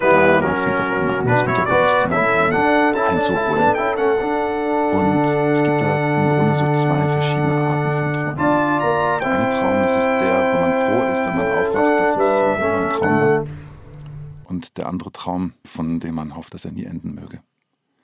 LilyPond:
<<
  \new Staff \with { instrumentName = "trumpet" } { \time 4/4 \tempo 4 = 143 b'4 ais'2 b'8 cis''8 | d''4 e''4 fis''4 a''4~ | a''4 g''8 fis''2~ fis''8~ | fis''1~ |
fis''1 | a''4 ais''4 g''2~ | g''1 | fis''4 e''2 fis''4 | }
  \new Staff \with { instrumentName = "horn" } { \time 4/4 e'4 fis'2. | b'4 a'2.~ | a'1~ | a'1~ |
a'1 | d''2 c''2~ | c''2. a'4~ | a'4 b'4 a'2 | }
  \new Staff \with { instrumentName = "trombone" } { \time 4/4 b4 cis'2 d'8 e'8 | fis'4 e'4 d'4 e'8 d'8 | e'8 d'8 e'8 cis'8 d'2~ | d'1~ |
d'1 | f'2 e'2~ | e'1 | d'2 cis'4 a4 | }
  \new Staff \with { instrumentName = "tuba" } { \time 4/4 g4 fis2 b,4 | b4 cis'4 d'4 cis'4~ | cis'8 b8 cis'8 a8 d'2 | d1~ |
d1 | d'4 ais4 c'2~ | c'2. cis'4 | d'4 g4 a4 d4 | }
>>